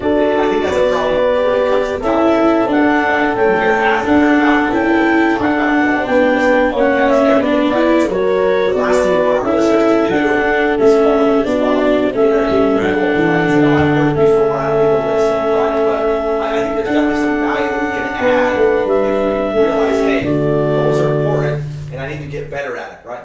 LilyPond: <<
  \new Staff \with { instrumentName = "clarinet" } { \time 4/4 \tempo 4 = 89 d''2. e''4 | fis''4 g''4 fis''4 g''4 | fis''4 g''4 fis''8 e''8 d''4 | cis''4 d''4 e''4 fis''4 |
e''4 d''4 e''4 fis''4~ | fis''4 e''2.~ | e''4 fis''2. | e''2 d''2 | }
  \new Staff \with { instrumentName = "horn" } { \time 4/4 a'4 b'2 a'4~ | a'1~ | a'4 b'4 cis''4 b'4 | ais'4 b'4 a'2~ |
a'4 fis'4 a'2~ | a'1~ | a'2. b'4~ | b'4 a'8 g'8 fis'2 | }
  \new Staff \with { instrumentName = "viola" } { \time 4/4 fis'2 g'4 e'4 | d'4 a4 d'4 e'4 | d'2 cis'4 d'8 e'8 | fis'2 e'4 d'4 |
cis'4 d'4 cis'4 d'4~ | d'4 cis'2.~ | cis'4 d'2.~ | d'4 cis'4 a2 | }
  \new Staff \with { instrumentName = "tuba" } { \time 4/4 d'4 b2 cis'4 | d'4 cis'4 d'4 cis'4 | d'4 b4 ais4 b4 | fis4 b4 cis'4 d'4 |
a4 b4 a8 g8 fis8 e8 | d4 a2.~ | a4 d'4 cis'4 b8 a8 | g4 a4 d2 | }
>>